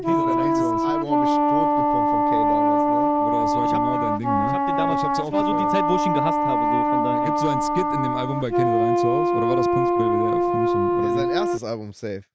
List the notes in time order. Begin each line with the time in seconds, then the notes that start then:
0.00 E4
1.04 D4
4.19 C#4
5.27 D4
8.46 F4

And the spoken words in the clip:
Kenneth Diese allein Zeit. zu Dieses Hause. Album habe ich tot gepumpt von K damals, ne? Bruder, das Also war genau den- dein Ding, ne? Ich habe den damals, ich hab's das auch war so die gefeiert. Zeit, wo ich ihn gehasst habe, so von Da daher. gibt es so einen Skit in dem Album bei Kenneth allein zu Haus. Oder war das Prinz Belvedere? Prinz- Oder Nee, sein erstes Album, safe.